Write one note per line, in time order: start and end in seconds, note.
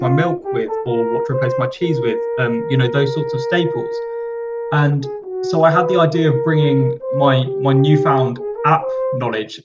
0.00 0.42 F4
0.43 0.66 G4
0.68 0.86 A4
0.86 1.31 A#4
1.31 1.75 C5
1.80 4.99 A#4
4.99 5.22 G#4
5.22 5.66 F#4
5.68 6.10 B4
6.10 6.99 A#4
7.00 7.43 C5
7.43 8.32 G4
8.36 8.55 G#4
8.55 8.77 A#4
8.80 9.22 C5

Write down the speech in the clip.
my milk with or what to replace my cheese with, um, you know, those sorts of staples. And so I had the idea of bringing my my newfound app knowledge